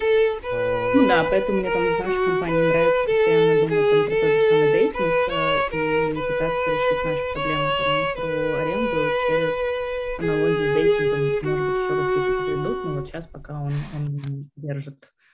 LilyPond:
\new Staff \with { instrumentName = "violin" } { \time 4/4 \tempo 4 = 147 a'4 b'2. | ais'4 fis'4 b'4. a'8~ | a'4 gis'4 a'2 | b'4 cis''4 ais'4 b'4~ |
b'2 cis''2 | b'1~ | b'4 gis'2. | fis'1 | }